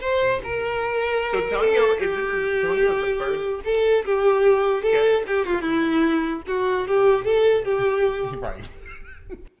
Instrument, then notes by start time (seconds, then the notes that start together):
violin
0.00 C5
0.43 A#4
1.59 A4
2.00 G4
3.64 A4
4.05 G4
4.82 A4
5.27 G4
5.46 F4
5.61 E4
6.47 F#4
6.87 G4
7.24 A4
7.65 G4